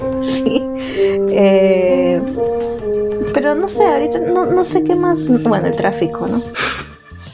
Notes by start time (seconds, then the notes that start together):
0.00 C4
0.95 G3
1.87 C4
2.36 A#3
2.80 G#3
3.75 A#3
4.68 D#3
5.60 A#3